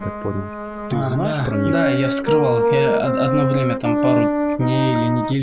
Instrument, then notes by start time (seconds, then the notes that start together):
bassoon
0.00 G#3
1.48 C#4
2.25 A#3
3.03 C4
3.83 D4
4.58 D#4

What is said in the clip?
так понял. Ты а, знаешь да, про них? Да, я вскрывал. Я одно время там пару дней или недель,